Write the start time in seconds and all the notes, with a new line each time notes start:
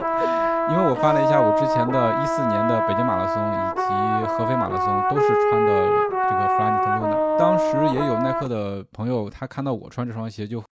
0.00 E4
0.95 D#4
1.90 E4
3.76 F#4
4.22 E4
4.69 F#4
5.15 G#4
6.10 F#4
7.00 D#4
7.98 E4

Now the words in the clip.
因为我翻了一下，我之前的一四年的北京马拉松以及合肥马拉松都是穿的这个 Flyknit Lunar，当时也有耐克的朋友，他看到我穿这双鞋就。